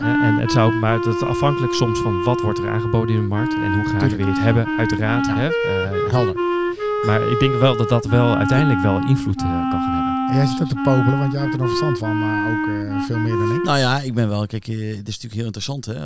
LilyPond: \new Staff \with { instrumentName = "clarinet" } { \time 4/4 \tempo 4 = 140 d'4 e'4 f'2~ | f'2.~ f'8. dis'16~ | dis'4.~ dis'16 cis'4 dis'4 cis'16~ | cis'8. ais'4 gis'8 fis'8 f'4 gis'16~ |
gis'2~ gis'8. cis'4~ cis'16~ | cis'4.~ cis'16 c'2~ c'16~ | c'4 cis'4. dis'8 f'4 | dis'2 cis'8 dis'8 f'4 | }